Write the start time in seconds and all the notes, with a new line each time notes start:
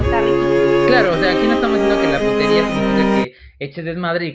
0.00 C#3 F4 G#4 C#5
1.08 C4 D#4 G4 D#5
1.63 A#3 C#4
2.18 G#3 C4 G#4
2.71 G3 A#4